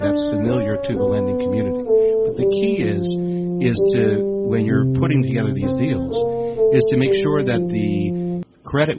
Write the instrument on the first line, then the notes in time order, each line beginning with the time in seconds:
tuba
0.00 D4
0.48 C#4
0.95 B3
1.85 A3
2.37 G3
2.79 F3
3.76 G3
4.67 C3
5.62 C4
6.09 A#3
6.56 A3
7.04 G3
7.52 F3